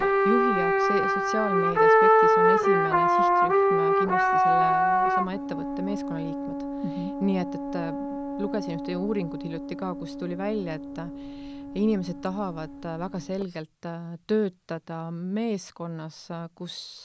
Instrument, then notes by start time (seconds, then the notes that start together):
trombone
0.00 G4
1.75 A4
2.62 G4
2.92 F4
3.49 G4
4.09 F#4
5.25 C#4